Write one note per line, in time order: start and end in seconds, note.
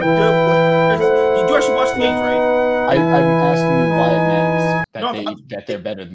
0.00 0.96 E3
0.00 1.97 E4
0.00 0.98 B4
0.00 0.97 G5
0.96 1.93 A3
0.96 1.96 C5
0.96 2.93 F#5
1.95 2.90 B3
1.95 2.93 D#4
1.95 4.84 B4
2.90 4.83 E3
2.90 3.89 E4
2.90 4.84 G#5
3.89 4.84 D#4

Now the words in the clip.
Good you do actually watch the games, right? I, I'm asking you why it matters that no, they I'm, that they're better than